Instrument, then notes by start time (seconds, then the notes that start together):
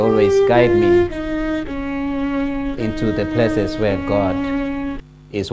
viola
0.00 G4
0.54 F4
1.10 D#4
1.67 C#4
2.78 D#4
3.86 C#4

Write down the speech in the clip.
always guide me into the places where God is